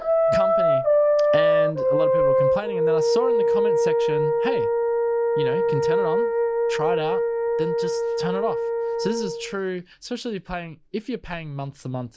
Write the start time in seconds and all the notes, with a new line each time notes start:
0.00 E5
0.85 D5
1.75 C5
2.63 A#4